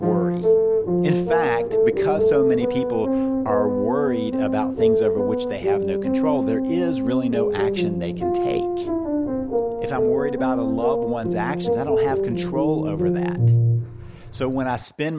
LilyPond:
\new Staff \with { instrumentName = "tuba" } { \time 4/4 \tempo 4 = 139 f4 a4 f4 ais4 | a8 g8 a4 b4 c'4 | b2 c'4 a4 | b4 g4 c'2~ |
c'4 gis8 g8 f4 f'4~ | f'8 e'8 d'8 c'8 ais4 a8 b8 | c'4 ais4 f4 ais8 a8 | g8 f8 dis4 f4 ais,4 | }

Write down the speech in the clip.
worry. In fact, because so many people are worried about things over which they have no control, there is really no action they can take. If I'm worried about a loved one's actions, I don't have control over that. So when I spend